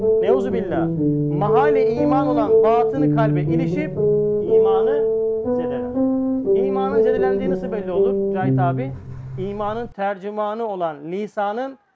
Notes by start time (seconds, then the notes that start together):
0.00 A3
0.25 G3
0.50 F#3
0.72 E3
0.96 D3
1.46 A3
1.96 D4
2.46 A3
2.94 D3
3.46 E3
3.70 F#3
3.95 G#3
4.47 A3
5.44 B3
5.94 C4
6.45 G3
6.91 A3
7.17 G3
7.45 F#3
7.93 G3
8.41 C3